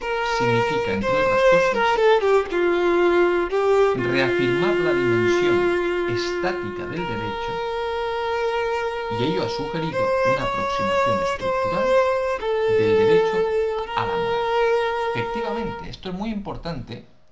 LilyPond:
\new Staff \with { instrumentName = "violin" } { \time 4/4 \tempo 4 = 121 ais'2 c''4. ais'8 | a'8 g'8 f'2 g'4 | f'1~ | f'2 ais'2~ |
ais'1 | c''4 cis''2 c''4~ | c''4 a'2. | ais'1 | }